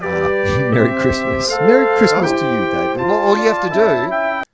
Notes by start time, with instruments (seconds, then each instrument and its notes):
0.00 tuba G3, trombone G4, horn B4, trumpet D5
0.72 tuba C4, horn C5, trumpet E5
1.47 tuba A3, trombone A4, trumpet F5
2.22 tuba E4, trombone G4, trumpet G5
2.97 trombone F4, tuba F4, trumpet A5
3.35 horn D5
3.70 tuba C#4, trombone E4, horn E5
4.10 trumpet G5